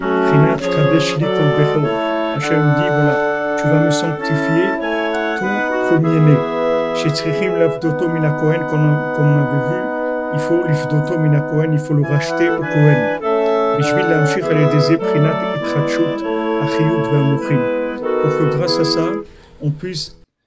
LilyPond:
<<
  \new Staff \with { instrumentName = "clarinet" } { \time 4/4 \tempo 4 = 100 fis'4 cis''4 d''4 cis''4 | fis''2. a''4 | gis''8 fis''4. e''2~ | e''4 fis''2.~ |
fis''1 | gis''8 fis''8 gis''4 e''4 fis''4 | e''4 d''2 cis''4~ | cis''4 b'4 a'4 gis'4 | }
  \new Staff \with { instrumentName = "clarinet" } { \time 4/4 cis'4 gis'4 a'2~ | a'1 | cis''4 b'8 fis'8 gis'2 | b'1~ |
b'1~ | b'8. a'16 b'4 a'2 | gis'4 a'4 e'2~ | e'2 fis'4 e'4 | }
  \new Staff \with { instrumentName = "horn" } { \time 4/4 a4 cis'4 fis'4 e'4 | d'2. e'4~ | e'4 dis'4 b2 | gis'4 dis'2.~ |
dis'1 | e'4 d'4 cis'4 d'8 cis'8 | b4 a4 b4 a4~ | a4 b2. | }
  \new Staff \with { instrumentName = "bassoon" } { \time 4/4 fis4 f4 fis8 gis8 a4 | d2 d'4 cis'4 | a4 b4 e2~ | e4 b2.~ |
b1 | e2 a4 d4 | e4 fis4 gis4 a4~ | a4 gis4 dis4 e4 | }
>>